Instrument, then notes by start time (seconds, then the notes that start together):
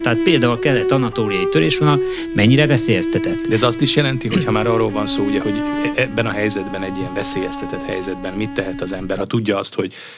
viola
0.00 E4
0.54 F#4
1.11 G4
1.63 F#4
2.15 E4
4.31 F#4
4.90 C#4
5.42 D4
5.95 C#4